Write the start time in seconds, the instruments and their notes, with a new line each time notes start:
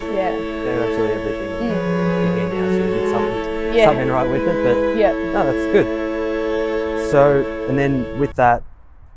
0.00 cello A3, viola E4, violin A4 C#5
1.68 cello F3, viola G#4, violin B4
2.49 cello F#3, viola F#4, violin A4
2.91 cello G#3
3.32 cello A3, viola E4
4.16 cello G#3, violin B4
4.98 cello A3, violin A4 C#5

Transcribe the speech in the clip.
yeah, Gave it absolutely everything, and Mm. I mean, you're here now, so you did something yeah, something right with it, but yeah. No, that's good. So, and then with that,